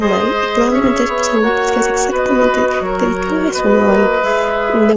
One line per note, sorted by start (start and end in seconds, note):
0.00 0.69 G#3
0.00 1.41 G#4
0.00 0.71 C5
0.00 0.69 D#5
0.69 1.04 C#4
0.69 2.11 C#5
0.69 1.40 E5
1.08 1.41 B3
1.41 2.11 A#3
1.41 4.22 F#4
1.41 2.12 F#5
2.11 2.80 B3
2.11 2.82 B4
2.11 2.82 D#5
2.80 3.50 F#3
2.80 3.53 A#4
2.80 3.53 C#5
3.53 3.86 B3
3.53 4.93 B4
3.53 4.24 D#5
3.86 4.21 A#3
4.22 4.93 G#3
4.22 4.93 G#4
4.22 4.93 E5